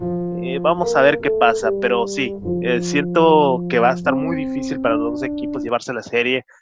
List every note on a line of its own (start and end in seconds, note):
0.00 0.81 F3
0.81 1.22 A#3
1.22 1.61 A3
1.61 2.42 G3
2.45 4.05 F3
4.05 4.85 C4
4.85 5.66 D4